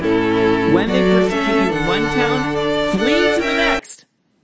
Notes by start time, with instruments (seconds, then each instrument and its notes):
0.00 cello A2, viola C#4, violin E4 A4
0.85 cello F#3, viola F#4, violin A4 D5
1.29 cello A3, viola C#4, violin E5
1.67 cello D3, viola D4, violin F#5
2.55 violin D5
2.96 cello D4, viola A4, violin D5 F#5
3.38 cello C#4, viola A#4, violin E5 G5